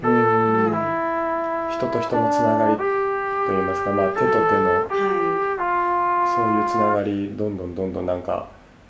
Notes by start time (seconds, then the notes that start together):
0.03 A4
0.72 E4
2.11 D4
2.78 G4
4.15 A4
4.90 G4
5.58 F4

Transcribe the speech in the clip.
うん。はい。人と人のつながりといいますか、まあ、手と手のはい、そういうつながりどんどんどんどんなんか